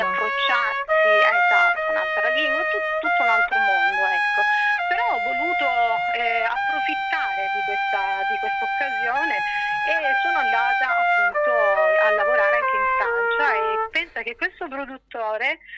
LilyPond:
\new Staff \with { instrumentName = "trumpet" } { \time 4/4 \tempo 4 = 138 cis''2 dis''4 f''4 | dis''2. f''4 | g''4 gis''2 f''4~ | f''2. g''4~ |
g''1~ | g''4 gis''2 g''4~ | g''4 f''4 d''4 dis''4 | d''4 c''4 ais'4 a'4 | }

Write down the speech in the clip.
approcciarsi, eh, esatto, un'altra lingua, tut- tutto un altro mondo, ecco. Però ho voluto eh, approfittare di questa di questa occasione e sono andata appunto a lavorare anche in Francia e pensa che questo produttore